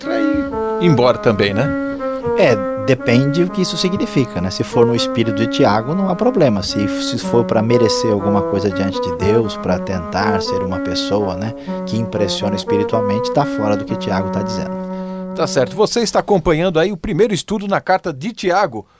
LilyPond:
\new Staff \with { instrumentName = "bassoon" } { \time 4/4 \tempo 4 = 121 cis'4 a4 gis4 cis'4 | c'8 ais8 c'4 cis'4 gis4~ | gis4. ais8 c'8 cis'4 gis8~ | gis4. cis'4 fis4 b8~ |
b8 e4 cis'8 b8 a8 gis8 fis8 | gis8 a8 b8 cis'4 cis4 fis8~ | fis8 f8 fis8 ais8 b4 cis'4 | fis1 | }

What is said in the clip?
e ir embora também, né? É, depende o que isso significa, né? Se for no espírito de Tiago, não há problema. Se, se for para merecer alguma coisa diante de Deus, para tentar ser uma pessoa, né, que impressiona espiritualmente, está fora do que Tiago está dizendo. Tá certo. Você está acompanhando aí o primeiro estudo na carta de Tiago.